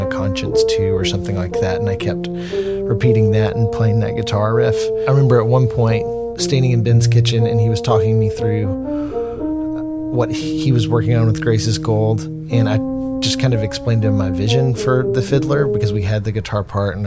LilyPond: \new Staff \with { instrumentName = "tuba" } { \time 4/4 \tempo 4 = 120 c'4 a4 f4 ais4 | f4 g4 a4 ais4~ | ais4 a2~ a8. ais16~ | ais8. f4 ais,4 ais4 a16~ |
a8. ais8 c'8 d'8 ais8 dis'4~ dis'16~ | dis'8. dis2.~ dis16~ | dis4 c'2 cis'4 | c'4 ais8 gis8 g8 dis8 gis4 | }